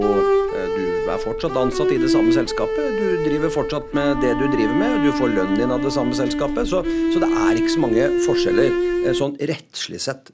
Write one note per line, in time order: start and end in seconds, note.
0.01 0.48 G4
0.48 1.46 A4
1.47 1.72 G4
1.72 1.96 F#4
1.96 2.44 E4
2.46 3.92 A4
3.92 6.84 D4
6.84 7.80 E4
7.80 9.23 F4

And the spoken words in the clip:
uh, Du er fortsatt ansatt i det samme selskapet. Du driver fortsatt med det du driver med. Du får lønnen din av det samme selskapet. Så, så det er ikke så mange forskjeller sånn rettslig sett.